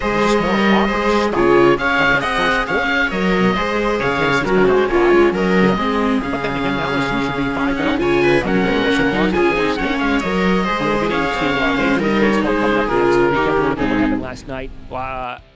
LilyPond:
<<
  \new Staff \with { instrumentName = "oboe" } { \time 4/4 \tempo 4 = 135 dis''2. cis''4 | f''4 fis''4 f''4 dis''4~ | dis''4 f''4 ais'8 c''8 cis''4 | dis''2 f''2~ |
f''4. fis''8 gis''4 fis''4~ | fis''4 gis''4 fis''8 f''8 dis''4~ | dis''4 f''2 dis''8 cis''8 | c''4 ais'2 gis'4 | }
  \new Staff \with { instrumentName = "viola" } { \time 4/4 c''4 cis''4 c''4 gis'4 | cis''4 dis''4 cis''2 | c''4 cis''4 fis'4 f'4 | ais'4 gis'2.~ |
gis'2 cis''8 b'8 ais'4~ | ais'4 gis'4 cis''2 | c''4 cis''4. c''8 ais'4 | gis'2 g'4 dis'4 | }
  \new Staff \with { instrumentName = "viola" } { \time 4/4 gis'4 ais'4 gis'4 f'4 | gis'2. ais'4 | gis'2 cis'2~ | cis'4 c'4 cis'2~ |
cis'4. dis'8 f'4 cis'4~ | cis'8 dis'8 f'8 dis'8 cis'4 ais'4 | gis'2 cis'4 dis'4~ | dis'4 f'4 dis'8 cis'8 c'4 | }
  \new Staff \with { instrumentName = "cello" } { \time 4/4 gis4 g4 gis4 cis4 | cis'4 c'4 cis'4 fis4 | gis4 cis4 fis8 gis8 ais8 gis8 | fis4 gis4 cis2~ |
cis4 cis'4 cis4 fis8 gis8 | ais8 fis8 cis'8 c'8 ais8 gis8 fis4 | gis4 cis'8 c'8 ais8 gis8 g4 | gis4 cis4 dis4 gis,4 | }
>>